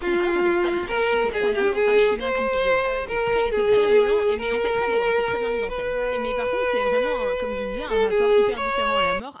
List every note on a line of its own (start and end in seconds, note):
0.01 0.87 F4
0.87 1.31 A#4
1.33 1.54 G#4
1.54 1.74 G4
1.74 2.18 G#4
2.19 3.07 C5
3.08 3.51 A#4
3.51 4.38 G#4
4.38 5.68 A#4
5.68 7.87 B4
7.89 8.10 A4
8.10 8.54 G#4
8.56 9.20 C#5